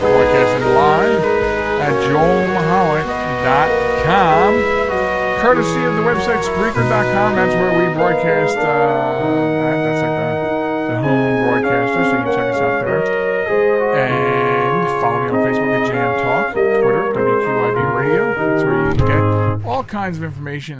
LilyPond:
<<
  \new Staff \with { instrumentName = "trumpet" } { \time 4/4 \tempo 4 = 98 gis'4 ais'4 b'4 cis''4~ | cis''4 dis''2 e''4 | dis''4 cis''2 b'4 | dis''4 f''4. fis''4.~ |
fis''2 gis''4 f''4 | fis''8 f''8 dis''2 cis''4~ | cis''4 dis''4 f''4 dis''8 cis''8 | c''4 ais'2 gis'4 | }
  \new Staff \with { instrumentName = "horn" } { \time 4/4 dis'4 ais'4. gis'8 fis'8 gis'8 | ais'4 b'2.~ | b'2 ais'4 fis'4~ | fis'4 b'4 ais'2~ |
ais'2 gis'2 | cis''2 c''4 gis'4~ | gis'2. ais'4~ | ais'8 gis'4. g'4 dis'4 | }
  \new Staff \with { instrumentName = "trombone" } { \time 4/4 b4 dis'2 cis'4 | fis'2. e'4 | fis'4 gis'4 fis'8 e'8 dis'4~ | dis'2 d'4 dis'4~ |
dis'2. cis'4~ | cis'4 ais'4 gis'8 fis'8 f'4~ | f'4 dis'4 cis'4 ais4 | c'8 dis'8 f'8 ais8 dis'8 cis'8 c'4 | }
  \new Staff \with { instrumentName = "tuba" } { \time 4/4 gis4 g4 gis4 ais4 | fis4 b4 ais4 gis4 | fis4 e4 fis4 b,4 | b4 ais8 gis8 ais4 dis4~ |
dis4 dis'4 c'4 cis'8 c'8 | ais8 gis8 fis4 gis4 cis4~ | cis4 c'4 cis'4 g4 | gis4 cis4 dis4 gis,4 | }
>>